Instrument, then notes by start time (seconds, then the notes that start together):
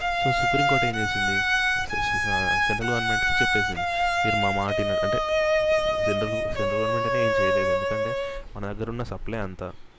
violin
0.00 F5
0.92 F#5
1.89 G#5
2.80 F#5
3.75 F5
4.67 D#5
6.55 C#5